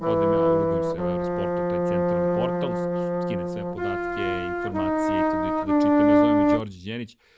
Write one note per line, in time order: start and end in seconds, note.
0.00 0.94 E3
0.96 3.76 F3
3.76 4.70 F4
4.73 5.66 D#4
5.66 6.60 D4